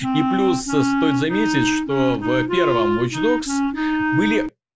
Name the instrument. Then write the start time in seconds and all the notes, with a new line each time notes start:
clarinet
0.00 C4
0.65 C#4
1.27 D#4
1.86 C#4
2.18 D#4
2.47 F4
3.10 D#4
3.45 C#4
3.73 D#4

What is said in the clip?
И плюс стоит заметить, что в первом Watch Dogs были